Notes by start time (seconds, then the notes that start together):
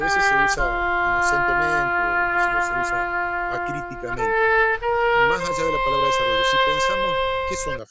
0.00 G4
0.57 F4
4.17 A4
4.82 A#4
5.38 C5